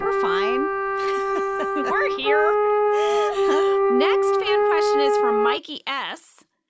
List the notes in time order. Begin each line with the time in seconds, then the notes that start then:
0.00 G4
2.24 G#4
3.34 G4
4.45 G#4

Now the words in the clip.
We're fine. We're here. Next fan question is from Mikey S.